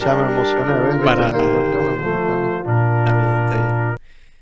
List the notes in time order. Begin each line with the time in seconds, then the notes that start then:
0.00 G3 D4 G4 A#4
0.65 D3 F4
0.98 C4
1.30 D#3 A#3 G4 C5
2.01 F3 A3 F4
2.64 A#2 D4 A#4